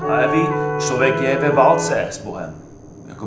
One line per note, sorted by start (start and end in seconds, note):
0.00 0.97 D3
0.00 0.98 F#4
0.00 0.98 A4
0.00 0.50 C#5
0.50 1.98 B4
0.97 1.95 E3
0.97 1.49 E4
0.97 1.98 G#4
1.49 1.98 D4